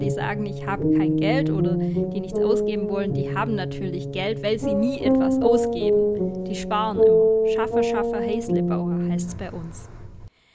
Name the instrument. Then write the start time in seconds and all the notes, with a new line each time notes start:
tuba
0.00 C#3
0.80 D#3
1.57 F3
1.93 F#3
2.32 G#3
3.09 C#3
4.62 C#4
5.03 C4
5.41 A#3
5.79 G#3
6.17 F#3
6.95 A3
7.71 A#3
8.48 F3